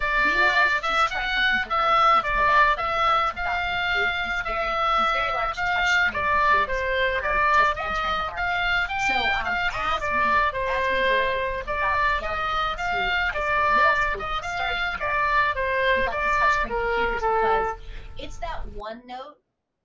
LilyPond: \new Staff \with { instrumentName = "oboe" } { \time 4/4 \tempo 4 = 108 d''4. e''8 fis''4 e''4 | d''4 e''4 f''2 | e''2 f''4 d''4 | c''4 d''4 dis''4 f''4 |
g''4 f''8 dis''8 d''4 c''4~ | c''4 d''4 dis''4 f''4 | d''4. dis''8 f''4 d''4 | c''4 d''4 ais'4 a'4 | }